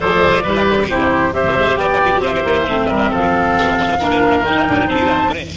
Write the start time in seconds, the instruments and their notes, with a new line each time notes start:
0.00 bassoon F3, clarinet A4, oboe C5, flute D5
0.42 bassoon G3, clarinet G4, oboe B4
0.89 bassoon C3, clarinet E4, oboe G4, flute C5
1.32 bassoon C4, clarinet G4, oboe C5, flute E5
1.76 bassoon B3, oboe D5, flute G5
2.19 bassoon C4, oboe C5, flute E5
2.44 bassoon A#3
2.68 bassoon A3, clarinet C4
2.88 bassoon G3, oboe A#4
3.10 bassoon F3, oboe A4, flute F5
3.99 bassoon A#3, clarinet D4, oboe A#4
4.45 clarinet D#4, bassoon D#4, flute G5
4.67 bassoon D4
4.86 bassoon C4, oboe C5, flute A5